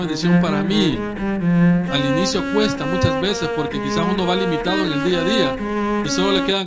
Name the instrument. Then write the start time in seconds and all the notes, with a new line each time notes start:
cello
0.02 D#3
0.22 F3
0.46 G3
0.68 D#3
0.93 G#3
1.18 G3
1.40 F3
1.87 C4
2.33 C#4
2.78 C4
3.25 A#3
3.73 G#3
4.18 A#3
4.65 D#4
4.87 C#4
5.11 C4
5.58 G#3
6.05 C#4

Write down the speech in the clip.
bendición para mí. Al inicio cuesta muchas veces porque quizás uno va limitado en el día a día y solo le quedan